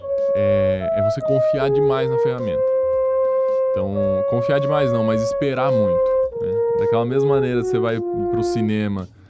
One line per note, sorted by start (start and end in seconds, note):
0.00 0.79 C#5
0.79 1.19 E5
1.19 1.58 D#5
1.58 1.96 G#4
1.96 2.36 A#4
2.36 3.92 C5
3.92 5.50 C#5
5.52 6.31 C5
6.31 7.08 A#4
7.08 7.48 G#4
7.49 7.89 F#4
7.92 8.70 F4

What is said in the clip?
é, é você confiar demais na ferramenta. Então, confiar demais não, mas esperar muito. Né? Daquela mesma maneira, você vai para o cinema